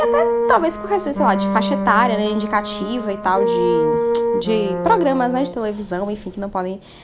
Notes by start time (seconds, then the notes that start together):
0.00 A#3
0.55 G#3
1.15 G3
2.22 G#3
3.33 A#3
4.42 F3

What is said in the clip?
até talvez por questão, sei lá, de faixa etária, né, indicativa e tal, de, de programas, né, de televisão, enfim, que não podem